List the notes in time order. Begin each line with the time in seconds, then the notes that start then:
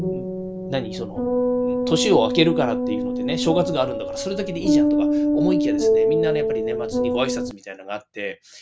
0.00 F#3
1.15 B3
3.45 C#4
4.64 D4
5.78 A3
6.92 B3